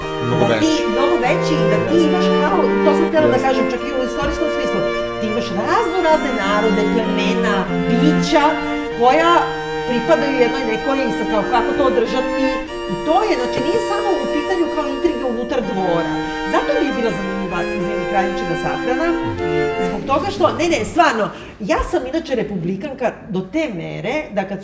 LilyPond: <<
  \new Staff \with { instrumentName = "violin" } { \time 4/4 \tempo 4 = 96 dis''4 d''4 c''4 d''4 | ais'4 c''4 d''2~ | d''4~ d''16 f''2 dis''8.~ | dis''16 f''2 g''4.~ g''16~ |
g''2.~ g''16 a''8.~ | a''16 ais''2.~ ais''8.~ | ais''4 g''2. | gis''8 g''2~ g''8 f''4 | }
  \new Staff \with { instrumentName = "violin" } { \time 4/4 ais'2. a'4 | g'4 f'2.~ | f'2~ f'16 ais'4.~ ais'16~ | ais'16 a'4 ais'2~ ais'8.~ |
ais'2.~ ais'16 c''8.~ | c''16 d''2.~ d''8.~ | d''4 ais'2 c''4~ | c''2~ c''8 ais'8 a'4 | }
  \new Staff \with { instrumentName = "viola" } { \time 4/4 g'4 f'4 g'4 d'4~ | d'4 c'4 ais2~ | ais4.~ ais16 c'8 cis'4 c'8 ais16~ | ais16 c'4 d'4 dis'4.~ dis'16~ |
dis'2~ dis'16 f'4 dis'8.~ | dis'16 f'2.~ f'8.~ | f'4 dis'2. | f'2 e'4 f'8 a'8 | }
  \new Staff \with { instrumentName = "cello" } { \time 4/4 dis4 ais4 e4 fis4 | g4 a4 ais2 | ais,4~ ais,16 ais8 gis8 fis4.~ fis16~ | fis16 f4 ais4 dis4.~ dis16~ |
dis4~ dis16 dis'4 d'4 c'8.~ | c'16 ais2.~ ais8.~ | ais4 dis4 dis'8 d'8 c'8 ais8 | gis8 ais8 c'2 d'8 c'8 | }
>>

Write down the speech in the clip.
Mnogo da ti, veći. mnogo veći i da ti Jeste. imaš kao, to sam htela da Jeste. kažem, čak i u istorijskom smislu, ti imaš razno razne narode, plemena, bića, koja pripadaju jednoj nekoj i sad kao kako to održati i to je, znači nije samo u pitanju kao intrige unutar dvora. Zato mi je bila zanimljiva, izvini, kraljičina sahrana, zbog toga što, ne, ne, stvarno, ja sam inače republikanka do te mere da kad